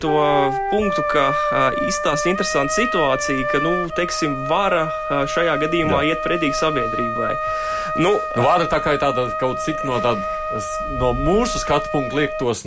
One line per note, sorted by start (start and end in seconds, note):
0.04 0.80 G4
0.80 2.34 D5
2.34 3.09 D#5
3.09 3.86 D5
3.88 12.45 D#5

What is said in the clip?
to punktu, ka izstāsta interesanta situācija, ka, nu, teiksim, vara šajā gadījumā Jā. iet pretīgi sabiedrībai. Nu, nu, vara tā kā ir tāda kaut cik no tāda, no mūsu skatu punkta liektos,